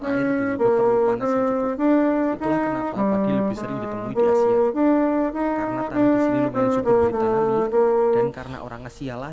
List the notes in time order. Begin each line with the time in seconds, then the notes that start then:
0.00 C#4
0.58 A#3
1.19 C4
1.77 D4
2.40 D#4
2.95 G3
3.54 G#3
4.14 A#3
4.73 D4
5.32 D#4
5.92 D4
6.53 C4
6.84 A#3
7.11 A3
7.70 A#3